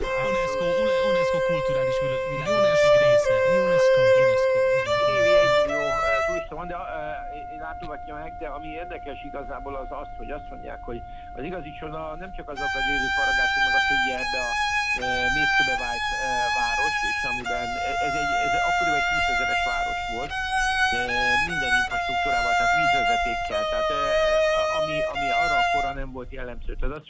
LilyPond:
\new Staff \with { instrumentName = "violin" } { \time 4/4 \tempo 4 = 74 c''2. d''4 | c''2 d''4 e''4 | f''1~ | f''2.~ f''8 g''8~ |
g''4. gis''4 g''4 gis''8~ | gis''4. f''2~ f''8~ | f''4 fis''4 gis''8 fis''8 f''4~ | f''4 dis''2 f''4 | }